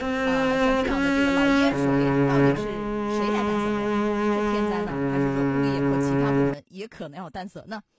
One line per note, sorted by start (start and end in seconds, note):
0.00 0.85 C4
0.88 1.71 C#4
1.71 2.55 C#3
2.55 4.88 G#3
4.88 6.54 C#3